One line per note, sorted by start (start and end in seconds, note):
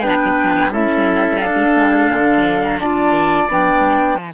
0.00 0.70 B3
0.00 0.71 D4
0.00 0.71 B4
0.00 0.70 G5
0.70 1.40 C#4
0.70 1.41 E4
0.70 2.81 A4
0.70 1.39 E5
1.39 2.11 D4
1.39 2.81 D4
1.39 2.78 F5
2.11 2.78 D3
2.78 3.48 D4
2.78 3.48 F4
2.78 4.18 D5
2.78 3.49 A5
3.48 4.17 B3
3.48 4.18 D4
3.48 4.18 G5